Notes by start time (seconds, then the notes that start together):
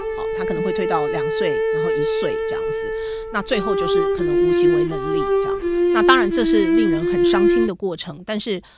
0.00 A4
3.50 G4
4.18 F4
4.90 G4
5.61 F4
6.30 E4
7.00 F4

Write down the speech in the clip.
好，他可能会推到两岁，然后一岁这样子，那最后就是可能无行为能力这样。那当然这是令人很伤心的过程，但是